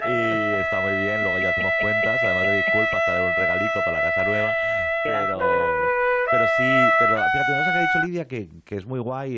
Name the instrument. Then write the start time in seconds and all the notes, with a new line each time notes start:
trumpet
0.00 E5
5.39 B4
6.26 E5
7.16 F#5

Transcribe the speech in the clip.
Y está muy bien, luego ya hacemos cuentas, además de disculpas, te haré un regalico para la casa nueva. Pero, gracias. Pero sí, pero fíjate, una cosa que ha dicho Lidia que, que es muy guay,